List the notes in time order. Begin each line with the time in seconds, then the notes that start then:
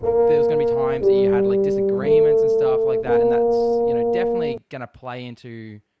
0.02 A#3
1.00 G3
2.02 A3
3.06 A#3